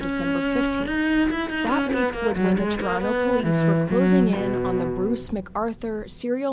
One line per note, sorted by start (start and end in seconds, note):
0.00 0.86 C#4
0.86 1.29 D#4
1.30 1.49 E4
1.49 1.68 D#4
1.68 1.90 C#4
1.92 2.13 B3
2.13 2.35 A#3
2.35 2.57 F#3
2.58 2.79 G#3
2.81 3.00 A#3
3.00 3.43 B3
3.43 3.87 E3
3.89 4.33 F#3
4.36 5.23 B2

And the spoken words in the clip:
December 15th. That week was when the Toronto police were closing in on the Bruce McArthur serial